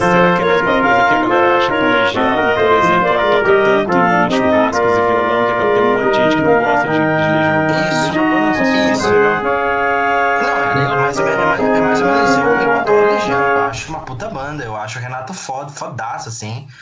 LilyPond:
<<
  \new Staff \with { instrumentName = "clarinet" } { \time 4/4 \tempo 4 = 140 c''4 cis''8 dis''8 f''4 c''4 | cis''4 dis''2 d''4 | dis''4 f''4 dis''4 d''4~ | d''2 dis''4 f''4 |
g''2. ais''4 | gis''4 fis''4 f''2~ | f''2 dis''4 gis''8 fis''8 | f''4 fis''8 f''8 dis''4 f''4 | }
  \new Staff \with { instrumentName = "trumpet" } { \time 4/4 a'4 ais'2 a'4 | ais'4 a'8 ais'8 c''4. ais'8~ | ais'4 a'4 g'8 a'8 ais'4~ | ais'1~ |
ais'2. dis''4~ | dis''4 c''4 cis''2~ | cis''4. c''8 ais'4 gis'4~ | gis'4 ais'4 c''4 cis''4 | }
  \new Staff \with { instrumentName = "trombone" } { \time 4/4 f'1~ | f'4 fis'4 f'2 | g'4 c'8 d'8 dis'4 f'4~ | f'2 dis'4. d'8 |
dis'2. fis'4 | dis'4 gis'2.~ | gis'2 g'8 f'8 dis'4 | cis'2 gis'2 | }
  \new Staff \with { instrumentName = "tuba" } { \time 4/4 f4 ais8 c'8 cis'8 dis'8 f'4 | dis'8 cis'8 c'8 ais8 a8 f8 ais8 gis8 | g4 f4 c'4 ais4~ | ais4 gis4 g8 dis8 ais4 |
dis2. dis'4 | c'4 gis4 cis'2~ | cis'4 cis4 cis'4 c'4 | cis'8 c'8 ais4 gis4 cis'4 | }
>>